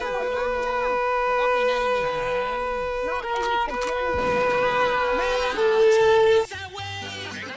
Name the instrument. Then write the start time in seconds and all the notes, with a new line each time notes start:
violin
0.00 B4
3.22 A#4
3.69 B4
5.56 A4